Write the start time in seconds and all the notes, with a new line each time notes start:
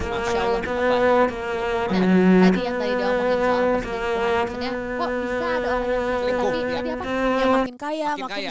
0.00 A#3
0.66 B3
1.29 A#3
1.90 F#3
2.55 B3
3.83 A#3
4.47 B3
7.03 C4